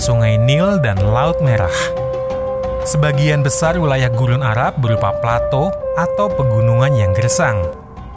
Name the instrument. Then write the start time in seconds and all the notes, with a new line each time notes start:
horn
0.00 D5
0.97 C5
4.84 D5
5.81 C5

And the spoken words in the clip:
Sungai Nil dan Laut Merah. Sebagian besar wilayah Gurun Arab berupa plato atau pegunungan yang gersang.